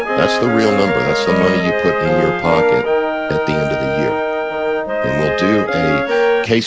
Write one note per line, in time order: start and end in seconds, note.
0.00 0.85 G#4
0.00 0.44 D#5
0.00 0.40 G#5
0.07 0.45 C4
0.44 0.65 C#4
0.44 1.65 C#5
0.44 1.25 F5
0.65 0.85 C4
0.85 1.05 A#3
0.85 1.64 A#4
1.06 1.26 G#3
1.25 1.63 G3
1.25 2.04 D#5
1.63 2.03 G#3
1.63 2.42 G#4
1.63 2.45 C5
2.04 2.45 F3
2.04 2.85 F5
2.42 2.85 A#3
2.42 2.82 D4
2.42 4.85 A#4
2.84 4.04 D#3
2.84 5.26 D#4
2.84 4.87 G5
4.04 4.45 D#4
4.49 4.86 D#3
4.85 5.66 G#3
4.85 5.66 C5
4.85 5.67 D#5
5.26 6.06 G#4
5.67 6.06 C#4
5.67 6.46 C#5
5.67 6.07 F5
6.06 6.46 A#3
6.06 6.46 A#4
6.06 6.46 G5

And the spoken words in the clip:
that's the real number. That's the money you put in your pocket at the end of the year. And we'll do a case